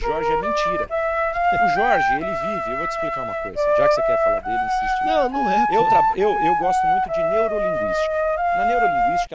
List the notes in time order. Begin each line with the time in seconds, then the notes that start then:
0.02 A#4
0.42 D5
0.89 E5
1.33 F5
1.75 G5
2.19 E5
3.55 D5
3.96 E5
4.42 F#5
5.31 G#5
5.70 A5
6.19 G#5
6.61 F#5
7.08 E5
7.48 D#5
8.36 F5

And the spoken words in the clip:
Jorge é mentira. O Jorge, ele vive, eu vou te explicar uma coisa, já que você quer falar dele, insiste. nele. Não, não é. Eu, tra- eu, eu gosto muito de neurolinguística. Na neurolinguística,